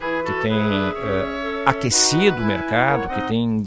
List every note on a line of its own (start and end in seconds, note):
0.00 0.47 E3
0.00 0.22 E4
0.00 0.23 G#4
0.00 0.46 B4
0.22 0.46 F#4
0.22 0.48 A4
0.48 0.69 E4
0.48 1.41 G#4
0.48 0.94 B4
0.48 1.89 E5
0.69 0.93 D4
0.94 1.89 C#4
0.94 1.89 C#5
1.41 1.88 A4
1.89 2.36 D#4
1.89 2.37 F#4
1.89 2.85 B4
1.89 2.37 F#5
2.36 2.83 E4
2.36 3.08 E4
2.36 2.85 G#5
2.86 3.08 A#3
2.86 3.08 C#5
2.86 3.32 F#5
3.08 3.31 C4
3.08 3.32 D#4
3.08 3.32 D#5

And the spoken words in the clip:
que tem uh, aquecido o mercado, que tem